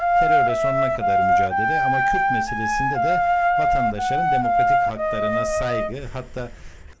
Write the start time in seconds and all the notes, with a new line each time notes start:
0.00 F5
0.48 E5
0.99 F5
1.49 G5
2.46 G#5
2.94 F5
3.96 F#5
4.42 F5
4.95 D#5